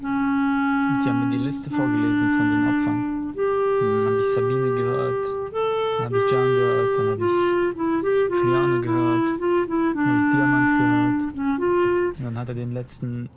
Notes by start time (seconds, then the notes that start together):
0.00 C#4
1.70 D4
3.34 G4
5.52 A4
6.10 G4
7.17 F4
7.75 E4
8.02 G4
8.28 F4
8.83 E4
9.38 F4
9.67 E4
9.94 D4
11.33 C#4
11.58 F4